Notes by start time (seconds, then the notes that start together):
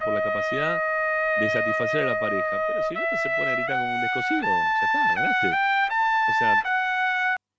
0.00 D#5
2.94 E5
3.67 F#5
4.42 A5
5.16 F#5
5.52 G5
5.90 A5
6.64 F#5